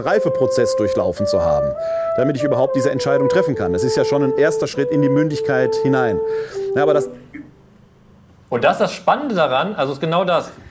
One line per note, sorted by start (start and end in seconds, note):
0.00 1.16 C5
1.16 1.74 D5
1.74 2.34 E5
2.37 2.65 D5
2.65 2.94 C5
2.94 3.51 B4
3.51 4.70 A4
4.73 5.29 B4
5.29 6.48 A4
6.51 7.11 G4